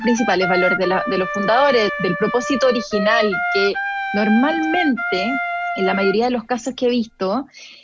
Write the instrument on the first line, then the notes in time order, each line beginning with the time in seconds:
trumpet
0.00 A5
0.17 G5
0.40 F5
0.82 D5
2.91 D#5
3.31 F5
3.73 G5
4.96 F5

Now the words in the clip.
principales valores de, los fundadores, del propósito original, que normalmente, en la mayoría de los casos que he visto,